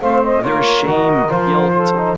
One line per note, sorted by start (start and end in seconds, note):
0.00 0.42 A3
0.00 0.43 C4
0.00 0.43 C5
0.00 0.22 F5
0.23 0.42 D#5
0.42 0.85 A#3
0.42 0.86 F4
0.42 1.74 A#4
0.42 0.85 C#5
0.86 1.29 D#3
0.86 1.29 F#4
0.86 1.30 D#5
1.29 2.16 F3
1.29 1.93 F4
1.29 2.16 C5
1.74 2.16 A4
1.97 2.16 D#4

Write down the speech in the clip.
where there is shame or guilt,